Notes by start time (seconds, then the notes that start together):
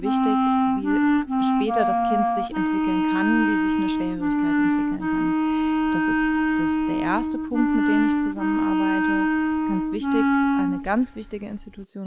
0.00 C4
0.81 D4
1.27 C4
1.65 A#3
2.50 D#4
4.17 D4
4.98 D#4
7.50 D4
8.35 D#4
9.98 C#4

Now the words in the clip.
wichtig, wie später das Kind sich entwickeln kann, wie sich eine Schwerhörigkeit entwickeln kann. Das ist das der erste Punkt, mit dem ich zusammenarbeite. Ganz wichtig, eine ganz wichtige Institution